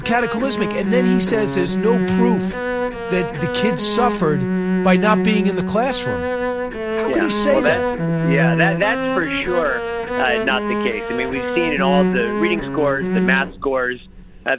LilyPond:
\new Staff \with { instrumentName = "cello" } { \time 4/4 \tempo 4 = 143 b8 ais8 gis4 fis4 cis4 | fis2 b4 ais4 | b4 gis4 fis2~ | fis2 b2 |
a4 gis4 b4 e4~ | e4 c'4 cis'8 b8 ais4 | b8 a8 gis4 ais4 b4 | fis4 gis4 cis4 fis4 | }